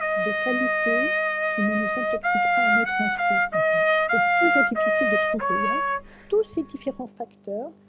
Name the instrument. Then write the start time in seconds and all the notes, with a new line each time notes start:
trumpet
0.00 D#5
2.22 F5
2.85 F#5
3.18 F5
3.52 D#5
4.08 F5
4.75 D#5
5.39 C#5